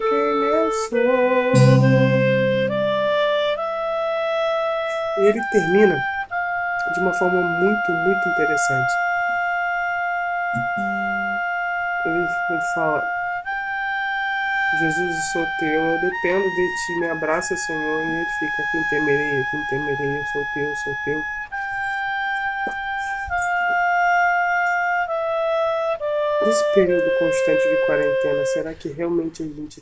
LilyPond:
\new Staff \with { instrumentName = "clarinet" } { \time 4/4 \tempo 4 = 67 a'4 b'4 c''4 d''4 | e''2 g''4 f''4~ | f''1~ | f''2. g''4~ |
g''2 ais''4 gis''4~ | gis''1 | g''2 f''2 | e''4 d''4 c''2 | }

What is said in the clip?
quem eu sou. Ele termina de uma forma muito, muito interessante. Ele, ele fala: Jesus, eu sou teu, eu dependo de ti, me abraça, Senhor. E ele fica: Quem temerei, quem temerei, eu sou teu, eu sou teu. Nesse período constante de quarentena, será que realmente a gente